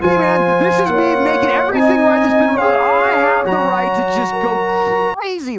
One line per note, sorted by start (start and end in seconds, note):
0.00 0.87 F3
0.00 1.71 F4
0.00 0.88 C5
0.00 0.86 G#5
0.86 1.72 A#3
0.86 1.72 C#5
0.86 1.71 F#5
1.72 2.57 C4
1.72 2.58 D#4
1.72 2.54 D#5
1.72 2.57 G#5
2.54 3.43 C#4
2.54 3.44 G#4
2.54 4.26 C#5
2.54 3.43 F5
3.44 5.14 F#3
3.44 5.14 F#4
3.44 5.14 A#5
4.32 5.14 A#4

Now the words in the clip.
me, man. This is me making everything right that's been wrong. I have the right to just go crazy